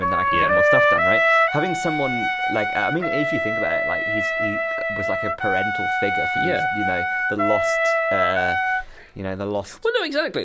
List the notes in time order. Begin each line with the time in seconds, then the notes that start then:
0.00 C#5
0.48 D5
0.98 E5
1.47 F#5
3.01 E5
5.39 F#5
7.37 E5
8.34 F#5